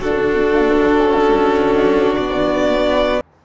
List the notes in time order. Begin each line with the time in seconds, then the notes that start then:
0.00 D4 F#4 A4
1.08 C#4
2.15 B3 D5